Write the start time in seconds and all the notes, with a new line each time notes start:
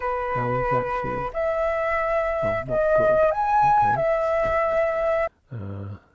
0.00 B4
1.33 E5
2.67 D#5
3.31 G#5
3.96 E5